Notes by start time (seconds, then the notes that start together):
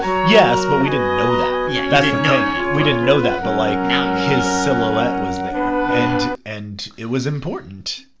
0.00 F#3 F#4 C#5 A#5
0.44 A#4
0.85 B3 D#5 G#5
1.29 A#5
1.50 G#5
1.71 C#4 C#5
2.12 D#4
2.55 C#3 F4
3.01 B4
3.21 F#5
3.40 F#3 C#4 A#4
5.49 B3 D4 B4